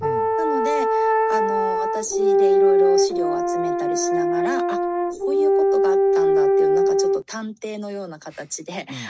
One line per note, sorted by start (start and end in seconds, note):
0.01 2.08 A4
2.10 3.09 G4
3.09 5.16 F4
5.20 7.22 G4